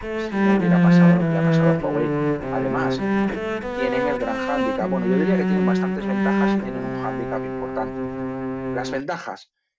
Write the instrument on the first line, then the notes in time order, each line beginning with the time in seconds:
cello
0.01 A3
0.31 G3
0.60 F3
1.20 E3
1.81 D3
2.42 C3
2.98 G3
3.34 A3
3.62 B3
4.21 C4
4.79 F#3
5.99 G3
6.61 C3